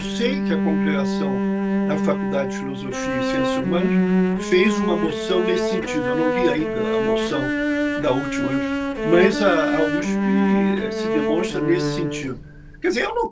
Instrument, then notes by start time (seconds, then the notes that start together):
cello
0.00 G3
2.91 C4
3.63 F#3
4.36 G#3
5.09 A3
5.85 B3
6.59 A3
7.30 D4
8.04 C#4
8.96 A3
9.32 D4
10.03 G3
10.78 A3
11.49 D3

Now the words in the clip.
sei que a congregação da Faculdade de Filosofia e Ciências Humanas, fez uma moção nesse sentido. Eu não li ainda a moção da última, mas a, a USP eh, se demonstra nesse sentido. Quer dizer, eu não